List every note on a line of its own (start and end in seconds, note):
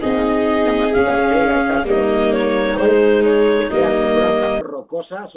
0.00 0.95 C4
0.00 0.93 D#4
0.00 1.85 G#4
0.00 0.92 D#5
0.92 1.84 C#4
0.92 1.83 C#4
0.92 1.85 F5
1.83 2.76 G3
1.83 2.76 A#3
1.83 4.61 D#4
1.83 2.32 D#5
2.32 2.76 C#5
2.76 3.69 G#3
2.76 3.70 G#3
2.76 3.22 C5
3.25 3.70 C#5
3.70 4.61 G3
3.70 4.61 A#3
3.70 4.61 D#5